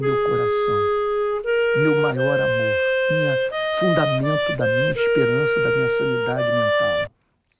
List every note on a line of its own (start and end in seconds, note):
0.00 1.41 G#4
1.43 2.14 A#4
2.15 3.51 C5
3.51 4.21 D#5
4.21 4.57 D5
4.59 4.94 C5
4.95 6.36 A#4
6.36 7.06 D5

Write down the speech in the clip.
meu coração, meu maior amor, minha fundamento da minha esperança, da minha sanidade mental.